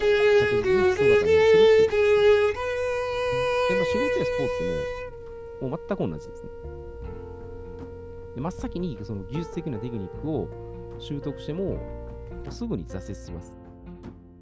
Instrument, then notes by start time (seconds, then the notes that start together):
violin
0.00 G#4
0.63 F#4
0.97 G#4
1.24 A4
1.90 G#4
2.54 B4
5.09 A#4